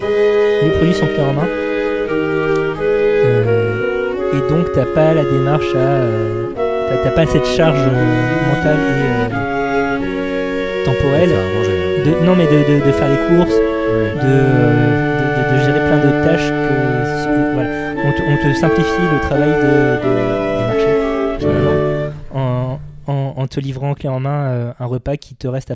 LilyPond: <<
  \new Staff \with { instrumentName = "clarinet" } { \time 4/4 \tempo 4 = 87 dis''2 b'4 ais'4 | b'4 ais'4 gis'2~ | gis'4. e''4 dis''8 e''8 fis''8~ | fis''4. f''4 cis''4.~ |
cis''4. d''4 e''4 cis''8~ | cis''8 fis''2.~ fis''8~ | fis''4. g''8 a''4 g''4 | fis''4 e''2 d''4 | }
  \new Staff \with { instrumentName = "viola" } { \time 4/4 b'4 ais'4 gis'4 g'4 | gis'4 fis'2 f'4~ | f'4. fis'2 b'8~ | b'8 ais'4 gis'4 ais'4.~ |
ais'4. b'2 a'8~ | a'1~ | a'2. cis''4 | a'4 b'4 a'8 g'8 fis'4 | }
  \new Staff \with { instrumentName = "viola" } { \time 4/4 gis'4 dis'2.~ | dis'4 cis'2.~ | cis'2~ cis'8 b8 cis'8 dis'8~ | dis'8 cis'8 b8 cis'2 fis'8~ |
fis'2~ fis'8 e'4.~ | e'8 d'2.~ d'8~ | d'2 e'2 | d'2 cis'4 a4 | }
  \new Staff \with { instrumentName = "tuba" } { \time 4/4 gis4 g4 gis4 dis4 | gis4 ais8 b8 cis'2~ | cis'4. ais4 b4 dis8 | e8 fis4 cis4 fis4.~ |
fis4. b8 a8 gis4 a8~ | a8 d2.~ d8~ | d4 d'4 cis'4 a4 | d'4 g4 a4 d4 | }
>>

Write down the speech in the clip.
les produits sont clés en main. Et donc, t'as pas la démarche à. t'as pas cette charge mentale et euh, De faire à manger. hein. De, non, mais de, de, de faire des courses, Oui, euh, de, de- gérer plein de tâches que. euh, Voilà. On te, on te simplifie le travail de, de- du marché, finalement, Ouais, ouais. En, en, en te livrant clé en main euh, un repas qui te reste à